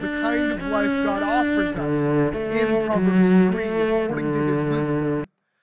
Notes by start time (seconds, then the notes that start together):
0.00 D4
0.60 C#4
1.16 D4
1.76 D3
2.32 A3
2.94 F#3
3.52 A3
4.09 D3